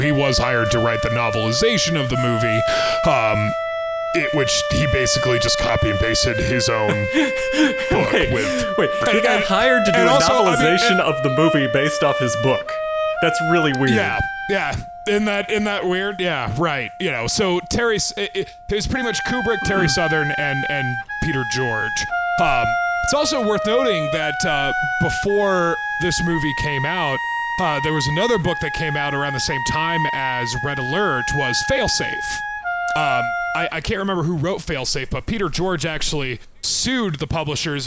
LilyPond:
\new Staff \with { instrumentName = "clarinet" } { \time 4/4 \tempo 4 = 57 d''2 e''2 | d''2 c''2 | d''4 e''4 f''8 dis''8 d''4 | dis''8 f''8 g''4 f''2~ |
f''2 g''2 | gis''4 f''4 dis''4 fis''4 | gis''4 ais''2 gis''4 | ais''4 gis''2 f''4 | }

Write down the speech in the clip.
he was hired to write the novelization of the movie. Um, it, which he basically just copy and pasted his own book Wait, with. wait, he and- got and- hired to do a also, I mean, novelization and- of the movie based off his book. That's really weird. Yeah, yeah. In that, in that weird, yeah, right. You know, so Terry, it, it, it was pretty much Kubrick, Terry Southern, and and Peter George. Um, it's also worth noting that uh, before this movie came out, uh, there was another book that came out around the same time as Red Alert was Failsafe. Um, I, I can't remember who wrote Failsafe, but Peter George actually sued the publishers